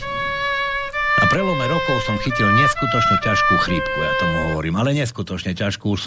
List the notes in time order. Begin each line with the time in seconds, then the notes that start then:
0.00 C#5
0.92 D5
1.37 C5
2.29 D5
2.75 E5
3.21 D5
3.67 C5